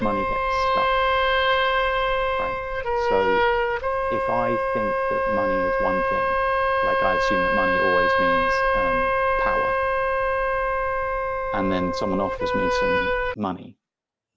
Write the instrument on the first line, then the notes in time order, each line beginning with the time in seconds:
oboe
0.00 C5
2.84 A#4
3.81 C5
12.39 B4